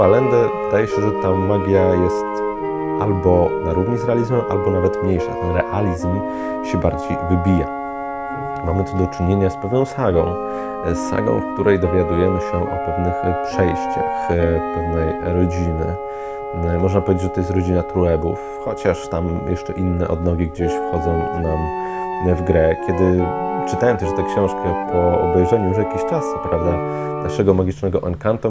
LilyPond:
<<
  \new Staff \with { instrumentName = "flute" } { \time 4/4 \tempo 4 = 70 dis''2 c''4 ais'4~ | ais'4 c''4 cis''4 dis''4 | f''2.~ f''8. dis''16~ | dis''2~ dis''8. f''4 g''16~ |
g''8. gis''4 f''2~ f''16~ | f''1 | fis''4 a''4 gis''4 fis''4 | gis''8 fis''16 g''16 fis''4 e''8 d''4. | }
  \new Staff \with { instrumentName = "saxophone" } { \time 4/4 c''4 ais'4 gis'4 g'4 | ais'4 gis'4 ais'4 gis'4~ | gis'1~ | gis'4.~ gis'16 c''4 cis''4~ cis''16~ |
cis''8. dis''4 cis''2~ cis''16~ | cis''1~ | cis''2~ cis''8. b'16 a'4 | b'4 a'2. | }
  \new Staff \with { instrumentName = "saxophone" } { \time 4/4 gis'4 dis'2.~ | dis'2 f'4 dis'4 | cis'2.~ cis'8. c'16~ | c'8. dis'4 gis'2 ais'16~ |
ais'8. gis'2.~ gis'16~ | gis'1 | cis'4 fis'4. f'8 cis'4 | d'2 cis'4 fis'4 | }
  \new Staff \with { instrumentName = "tuba" } { \time 4/4 gis4 g4 gis4 dis4 | g4 gis4 ais4 c'4 | cis'4.~ cis'16 cis2 gis16~ | gis8. c'4 gis4 cis'4 c'16~ |
c'16 ais8 c'4 cis'2~ cis'16~ | cis'1 | a8 gis8 fis4 cis'4 fis4 | g4 a2 d4 | }
>>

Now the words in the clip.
Allende wydaje się, że ta magia jest albo na równi z realizmem, albo nawet mniejsza. Ten realizm się bardziej wybija. Mamy tu do czynienia z pewną sagą, z sagą, w której dowiadujemy się o pewnych przejściach pewnej rodziny. Można powiedzieć, że to jest rodzina Truebów, chociaż tam jeszcze inne odnogi gdzieś wchodzą nam w grę. Kiedy czytałem też tę książkę po obejrzeniu już jakiś czas, prawda, naszego magicznego Encanto,